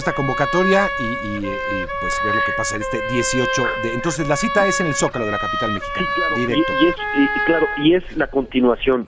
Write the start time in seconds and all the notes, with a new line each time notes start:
0.00 C#5
1.42 C5
1.87 C#5
2.79 C5
4.18 C#5
5.12 D#5
5.80 C#5
6.50 C5
6.97 G#4